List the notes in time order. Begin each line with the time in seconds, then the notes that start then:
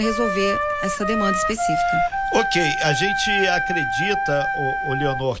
0.01 D5
0.99 D#5
1.57 F5
2.10 G5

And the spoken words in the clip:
resolver essa demanda específica. Ok, a gente acredita, o, Leonor,